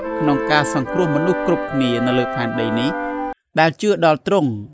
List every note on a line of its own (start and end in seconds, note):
0.00 0.82 A3
0.00 0.83 E4
0.00 0.84 A4
0.00 0.84 C5
0.82 1.66 B3
0.82 1.69 D4
0.82 3.33 G4
0.82 1.67 D5
1.67 2.52 C4
1.67 2.51 C4
1.67 2.91 E5
2.51 3.33 B3
2.51 3.33 D4
2.91 3.12 F5
3.16 3.33 G5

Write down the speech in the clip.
ក្នុងការសង្គ្រោះមនុស្សគ្រប់គ្នានៅលើផែនដីនេះដែលជឿដល់ទ្រង់